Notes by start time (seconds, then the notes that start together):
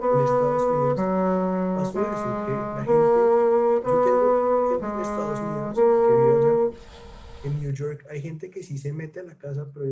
0.00 B3
0.96 F#3
1.94 G#3
2.85 A#3
3.83 B3
4.81 G#3
5.75 A#3